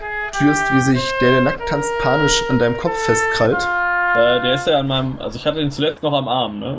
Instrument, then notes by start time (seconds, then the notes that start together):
oboe
0.00 G#4
0.32 G4
0.94 C5
1.59 A#4
2.85 A4
3.51 F4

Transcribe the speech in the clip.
spürst, wie sich der, der nackt tanzt, panisch an deinem Kopf festkrallt. Äh, der ist ja an meinem. Also ich hatte den zuletzt noch am Arm, ne?